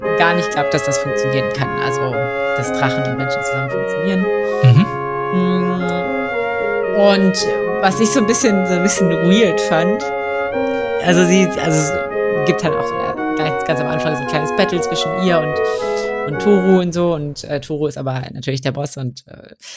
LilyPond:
<<
  \new Staff \with { instrumentName = "trumpet" } { \time 4/4 \tempo 4 = 114 dis''4 e''4 dis''4 cis''4 | f''4 fis''4 f''4 dis''4~ | dis''4 cis''2 f''4~ | f''4 dis''2 cis''4 |
f''4 dis''2 f''4 | g''4 gis''4 f''4 dis''4 | cis''4 fis''4 gis''2 | fis''8 e''8 dis''4 e''4 fis''4 | }
  \new Staff \with { instrumentName = "horn" } { \time 4/4 c''4 cis''4 c''4 gis'4 | cis''4 dis''4 cis''2 | c''4 gis'2 cis''4~ | cis''2 c''4 gis'4 |
cis''2 c''4 cis''4~ | cis''4 dis''4 cis''4 c''4 | cis''8 c''8 ais'4 dis''4 gis'4 | cis''4 b'2 ais'4 | }
  \new Staff \with { instrumentName = "trombone" } { \time 4/4 gis'2. f'4 | gis'2. ais'4 | gis'8 fis'8 f'2 gis'4 | ais'2 gis'8 fis'8 f'4 |
gis'4 ais'4 gis'2 | ais'4 gis'2~ gis'8 fis'8 | f'4 fis'2 f'4 | fis'2 gis'8 b8 cis'4 | }
  \new Staff \with { instrumentName = "tuba" } { \time 4/4 gis4 cis'4 gis4 cis4 | cis'4 c'4 cis'4 fis4 | gis4 cis2 cis'8 c'8 | ais8 gis8 fis4 gis4 cis4 |
cis'4 g4 gis4 cis'4 | c'8 ais8 c'4 cis'4 gis4 | ais4 dis'8 cis'8 b2 | ais4 b8 a8 gis4 fis4 | }
>>